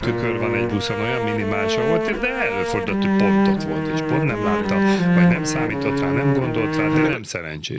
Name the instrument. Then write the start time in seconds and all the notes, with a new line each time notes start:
cello
0.01 A#2
0.70 A#3
1.40 A3
2.16 A#3
2.88 G3
3.56 D#3
4.28 G#3
4.64 G3
4.98 F3
5.37 D#3
5.70 C#3
6.44 D#3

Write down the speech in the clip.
tükör van egy buszon, olyan minimális, ahol tér, de előfordult, hogy pont ott volt, és pont nem látta, vagy nem számított rá, nem gondolt rá, de hát nem szerencsés.